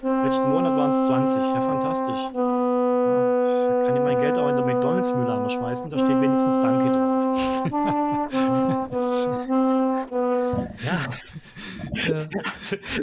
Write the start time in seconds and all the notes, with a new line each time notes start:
0.00 C4
2.31 B3
5.92 C4
7.68 D4
8.28 C4
8.88 B3
9.45 C4
10.08 B3